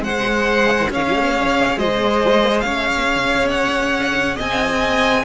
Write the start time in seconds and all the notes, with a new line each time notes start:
0.00 G#3 G#4 C5 F#5
0.89 C#4 C#5 F5
1.76 G#3 C5 D#5
2.60 C#4 C#5 F5
3.49 F#5
4.35 C4 D#5 G#5